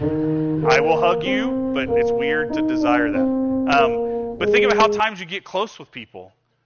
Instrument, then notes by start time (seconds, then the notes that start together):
tuba
0.00 D#3
0.62 A#3
1.25 C4
1.88 A#3
2.50 D#4
2.81 D4
3.13 C4
3.75 A#3
4.40 G#3